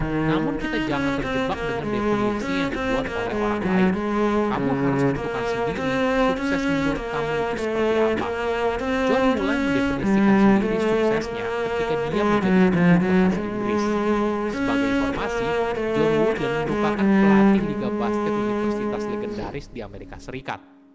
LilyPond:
\new Staff \with { instrumentName = "cello" } { \time 4/4 \tempo 4 = 99 dis4 dis'8 cis'8 c'8 ais8 gis4 | cis'8 c'8 ais8 gis8 fis8 gis4 cis8~ | cis8 ais4 c'4 cis'4 ais8~ | ais8 a4 ais4 c'4 cis'8~ |
cis'8 g4 a4 ais4. | gis8 fis8 f8 fis8 gis2 | cis'4 ais4 a4 ais8 gis8 | g4 gis2. | }